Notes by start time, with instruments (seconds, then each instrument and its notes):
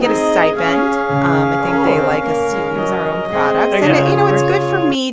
0.00 double bass C4, saxophone D#4, clarinet G#4 D#5
0.54 saxophone C#4, double bass C#4, clarinet F5
1.09 double bass C#3
1.67 double bass C#4
1.95 double bass C4
2.20 double bass A#3, clarinet A#4
2.51 double bass G#3
2.75 double bass F#3, clarinet D#5
3.29 double bass G#3, saxophone C4, clarinet G#4
3.83 double bass C#3, saxophone F4, clarinet C#5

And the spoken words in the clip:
get a oh. stipend. Um, I think oh. they like us to use our own products, oh, and yeah, you know it's good for me